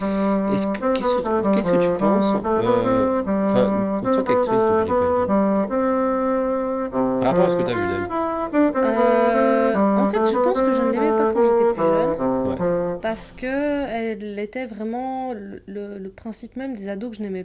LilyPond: \new Staff \with { instrumentName = "bassoon" } { \time 4/4 \tempo 4 = 148 g2 c'8 b8 a8 g8 | f4 g4 a8 b8 c'4 | g2 c'8 b8 a4 | b4 g4 c'2~ |
c'4 c4 f4 f'4 | e'4 d'8 c'8 b4 c'4 | g4 a8 b8 c'4 a4 | ais4 e4 c4 f4 | }